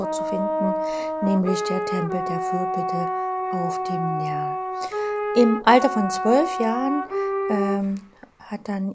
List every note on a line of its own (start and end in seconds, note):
0.00 1.41 D#4
1.44 2.09 G#4
2.09 4.91 F#4
4.91 5.61 G#4
5.67 7.08 F#4
7.09 7.80 G4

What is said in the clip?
dort zu finden, nämlich der Tempel der Fürbitte auf dem Nerl. Im Alter von zwölf Jahren ähm, hat dann